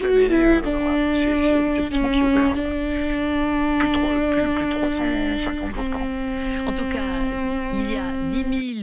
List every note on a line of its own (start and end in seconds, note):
0.00 0.29 F#4
0.29 0.61 E4
0.64 1.91 D4
1.91 2.54 C#4
2.54 5.74 D4
5.75 8.62 C4